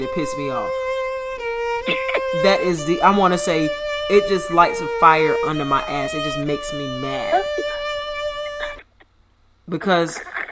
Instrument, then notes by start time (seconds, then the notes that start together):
violin
0.00 C5
1.38 A#4
1.81 C5
2.77 D5
4.59 A#4
5.53 D#5
6.46 D5